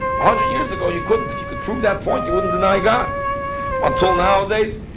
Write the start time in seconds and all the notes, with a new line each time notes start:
0.00 C5
0.65 C#5
2.06 D#5
2.70 C#5
3.70 C5